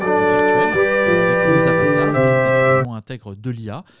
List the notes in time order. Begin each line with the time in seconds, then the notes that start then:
0.00 F#3 D4 A4 D5
0.72 G3 G4 B4
1.06 F3
1.44 E3
1.81 D3
2.13 C3 C5 E5